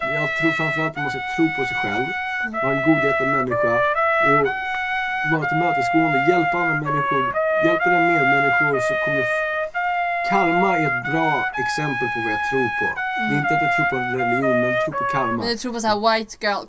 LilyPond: \new Staff \with { instrumentName = "trumpet" } { \time 4/4 \tempo 4 = 125 e''2 fis''2~ | fis''4~ fis''16 e''2 d''8.~ | d''16 e''4 fis''2 f''8.~ | f''2~ f''16 cis''4 dis''8.~ |
dis''16 f''2 dis''4.~ dis''16~ | dis''16 f''2~ f''8. fis''4 | gis''2. fis''4 | f''4 fis''8 f''8 dis''4 cis''4 | }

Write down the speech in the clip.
Jag tror framförallt att man ska tro på sig själv. Mm. Vara en godhjärtad människa. Och vara tillmötesgående. Hjälpa andra människor. Hjälpa dina medmänniskor så kommer du... Karma är ett bra exempel på vad jag tror på. Det är Mm. inte att jag tror på en religion, men jag tror på karma. Men jag tror på så här white girl,